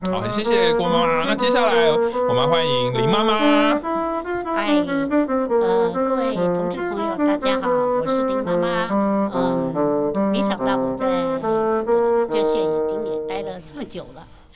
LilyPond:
\new Staff \with { instrumentName = "bassoon" } { \time 4/4 \tempo 4 = 142 fis8 gis8 ais4 b4 cis'16 b8. | ais4 b2 a4 | d'4 e'4 f'8 e'8 d'8 cis'8 | d'8 c'8 ais4 c'4 f4 |
f'8 e'8 d'8 c'8 b4 c'4 | f4 g4 c4 d4 | g4 c4 c'4 a4 | ais4 dis2. | }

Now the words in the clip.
好，很谢谢郭妈妈。那接下来我们欢迎林妈妈。嗨，呃，各位同志朋友，大家好，我是林妈妈。嗯，没想到我在这个热线也经也待了这么久了，